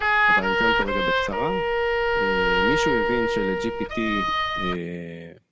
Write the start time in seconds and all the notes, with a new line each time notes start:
0.00 G#4
0.42 A#4
0.86 C5
1.31 A#4
3.89 D#5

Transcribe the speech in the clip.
אבל אני אתן אותו רגע בקצרה. אה, מישהו הבין של-GPT, אה,